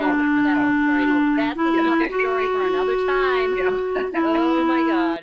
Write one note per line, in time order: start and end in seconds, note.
0.00 1.55 D4
1.55 2.06 E4
2.09 4.12 F#4
4.12 5.15 E4